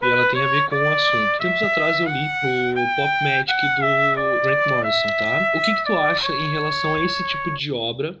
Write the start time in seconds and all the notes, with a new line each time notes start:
0.01 B4
0.34 C#5
0.70 D5
1.39 E5
2.06 F#5
2.75 G5
3.47 F#5
3.81 E5
4.16 D5
4.83 E5
5.85 D5
6.22 C#5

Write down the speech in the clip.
E ela tem a ver com o assunto. Tempos atrás eu li o Pop Magic do Grant Morrison, tá? O que que tu acha em relação a esse tipo de obra?